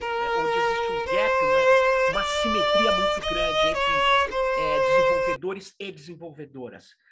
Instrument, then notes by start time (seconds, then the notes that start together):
violin
0.00 A#4
1.06 C5
2.13 D5
3.22 D#5
3.74 C#5
4.31 C5